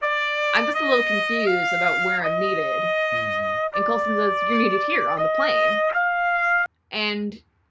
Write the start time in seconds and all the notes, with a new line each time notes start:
0.01 D5
0.74 D#5
1.46 F5
2.23 D#5
3.72 D5
5.17 D#5
5.93 F5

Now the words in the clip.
I'm just a little confused about where I'm needed." Mm-hmm. And Coulson says, "You're needed here on the plane." And